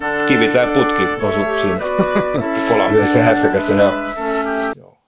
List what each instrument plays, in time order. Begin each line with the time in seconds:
0.00 bassoon D3, clarinet D4, oboe A4, flute F#5
0.58 bassoon D4, clarinet A4, oboe D5
1.18 bassoon A3, oboe C#5, flute E5
1.46 clarinet G4
1.78 bassoon B3, clarinet F#4, oboe B4, flute D5
2.37 bassoon C#4, clarinet E4, oboe A4, flute E5
2.95 bassoon D4, clarinet D4, flute F#5
3.53 bassoon G#3, oboe B4, flute E5
4.15 bassoon A3, clarinet C#4, oboe A4
4.44 oboe G4